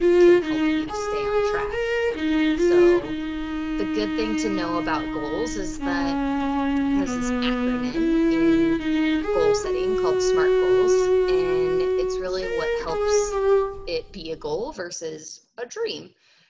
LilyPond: \new Staff \with { instrumentName = "viola" } { \time 4/4 \tempo 4 = 140 f'4 dis'4 gis'2 | ais'4 dis'4 f'4 dis'4~ | dis'1~ | dis'4. cis'2~ cis'8~ |
cis'8 b2 e'4.~ | e'8 dis'4 gis'4 fis'4.~ | fis'1~ | fis'4 ais'4 gis'4 g'4 | }